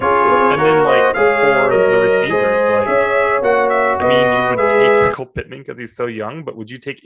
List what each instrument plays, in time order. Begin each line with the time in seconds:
0.00 tuba C#4, trombone F4, horn G#4, trumpet C#5
0.29 tuba C4
0.55 tuba A#3, trombone F#4, horn A#4
0.85 horn C5, trumpet D#5
1.13 tuba G#3, trombone G#4, horn C#5, trumpet F5
1.69 tuba F#3, trombone A#4, trumpet D#5
2.27 tuba G#3, trombone G#4, horn C5
2.85 tuba C#4, horn C#5, trumpet E5
3.41 tuba A#3, trombone F#4, trumpet F#5
3.69 trumpet E5
4.00 tuba B3, horn B4, trumpet D#5
4.55 tuba G#3, trombone G#4, trumpet E5